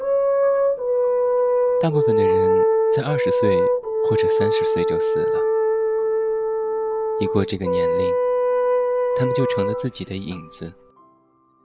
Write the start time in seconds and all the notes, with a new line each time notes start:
0.00 C#5
0.77 B4
1.89 A4
3.06 B4
3.83 A4
7.63 B4